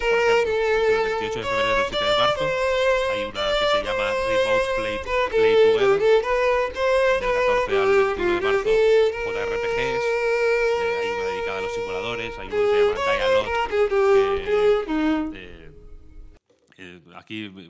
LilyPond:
\new Staff \with { instrumentName = "violin" } { \time 4/4 \tempo 4 = 125 ais'4 a'2 cis''4 | d''4 c''2 d''4 | c''2~ c''8 b'8 a'4 | g'8 a'8 b'4 c''4 b'4 |
g'4 f'8 g'8 a'4 ais'4~ | ais'1~ | ais'2 gis'4 cis''8 c''8 | ais'8 gis'8 g'4 gis'4 dis'4 | }